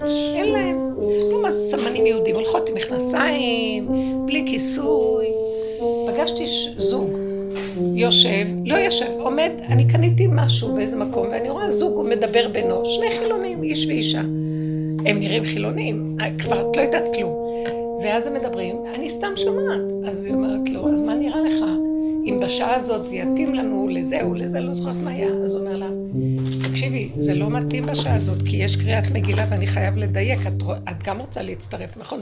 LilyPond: \new Staff \with { instrumentName = "tuba" } { \time 4/4 \tempo 4 = 62 d'8 c'8 gis4 a4 b4 | c'4 a4 ais4 g4 | f4 ais4 ais,4 c'8 ais8 | gis4 ais4 dis2~ |
dis4 ais2. | g4 c'8 d'8 dis'4 b4 | c'4 f4 g4 c4 | d4 g,2. | }